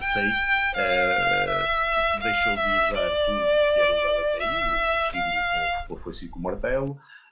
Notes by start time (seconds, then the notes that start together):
0.00 G5
0.74 F5
1.46 E5
2.21 F5
2.56 E5
2.94 D5
4.39 E5
5.13 F5